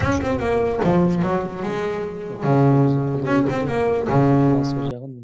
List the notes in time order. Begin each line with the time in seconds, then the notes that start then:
0.00 C#4
0.20 C4
0.39 A#3
0.84 F3
1.21 F#3
1.62 G#3
2.43 C#3
3.25 C#4
3.49 C4
3.67 A#3
4.09 C#3